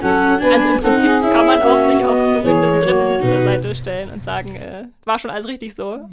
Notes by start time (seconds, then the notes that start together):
0.00 F#3 C#4 A4 F#5
0.38 B3 D4 B4 G#5
0.80 C4 D#4 A4 F#5
1.02 G#4
1.21 C#4 E4 E5
1.60 A#3 C#4 F#4
1.99 B3 D#5
2.41 E3 G#4 C#5
2.64 A#3
2.72 G#3
2.82 F#3 A#3 F#4
3.19 B2 D#4 B4